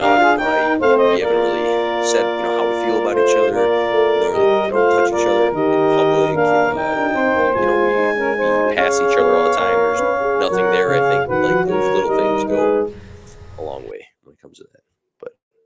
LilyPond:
<<
  \new Staff \with { instrumentName = "clarinet" } { \time 4/4 \tempo 4 = 149 f''4 g''4 f''8 dis''8 d''4~ | d''2.~ d''8. c''16~ | c''8. d''2 dis''4 f''16~ | f''8. d''4 dis''2 f''16~ |
f''8. g''2 gis''4~ gis''16~ | gis''4.~ gis''16 f''2~ f''16~ | f''2 fis''4 f''4 | fis''4 cis''4 dis''4 b'4 | }
  \new Staff \with { instrumentName = "saxophone" } { \time 4/4 ais'8 gis'8 ais'4 c''4 ais'4~ | ais'2.~ ais'8. c''16~ | c''8. ais'2. c''16~ | c''8. ais'2.~ ais'16~ |
ais'4.~ ais'16 c''2~ c''16~ | c''16 ais'8 c''4 cis''2~ cis''16~ | cis''1 | b'4 ais'2 gis'4 | }
  \new Staff \with { instrumentName = "horn" } { \time 4/4 g'8 f'8 dis'4 c'4 f'4~ | f'1~ | f'2~ f'8. g'4 f'16~ | f'4.~ f'16 g'2 d'16~ |
d'8. dis'2 f'4 dis'16~ | dis'16 cis'8 dis'4 gis'2 ais'16~ | ais'8. b'8 gis'8. ais'4 gis'4 | fis'2 dis'2 | }
  \new Staff \with { instrumentName = "tuba" } { \time 4/4 d'4 dis'4 a4 ais4~ | ais2.~ ais8. a16~ | a8. ais4 a4 g4 a16~ | a8. ais4 dis2 ais16~ |
ais8. dis'8 d'8 c'8 ais8 gis4~ gis16~ | gis4.~ gis16 cis'4 b4 ais16~ | ais8. cis'4~ cis'16 fis4 cis4 | dis8 f8 fis4 g4 gis4 | }
>>